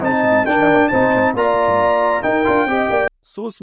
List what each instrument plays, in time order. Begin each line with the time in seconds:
0.00 tuba C4, trombone D#4, horn D#5, trumpet A5
0.45 tuba D4, trombone D4, horn A#4, trumpet G5
0.88 tuba C4, trombone D#4, horn C5, trumpet A5
1.33 tuba A#3, trombone F4, horn D5, trumpet A#5
2.22 trombone D#4, tuba D#4, horn A#4, trumpet G5
2.44 tuba D4, trombone F4
2.65 tuba C4, trombone G4, horn D#5
2.90 tuba A#3, horn D5